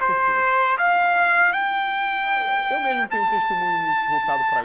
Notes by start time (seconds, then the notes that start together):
0.00 C5
0.77 F5
1.52 G5
3.10 A5